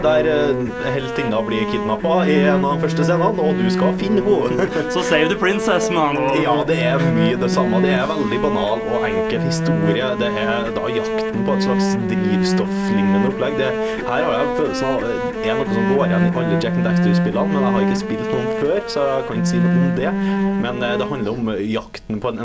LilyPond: \new Staff \with { instrumentName = "cello" } { \time 4/4 \tempo 4 = 90 b,4 b8 ais8 gis4 fis4 | e4 fis4 b,4 b4 | a4 d4 e4 fis4 | gis4 a4 e4 gis4 |
a4 g4 fis4 g4 | a4 b4 c'8 b8 a8 g8 | f8 e8 f4 g4 a4 | ais4 f4 g4 gis4 | }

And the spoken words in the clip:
der eh, heltinna blir kidnappa i en av de første scenene, og du skal finne henne. Så save the princess, med. Ja, det er mye det samme. Det er veldig banal og enkel historie. Det er da jakten på et slags drivstofflignende opplegg. Det, her har jeg følelsen av eh, er noe som går igjen i alle Jack and Daxter-spillene, men jeg har ikke spilt noen før, så jeg kan ikke si noe om det. Men eh, det handler om jakten på en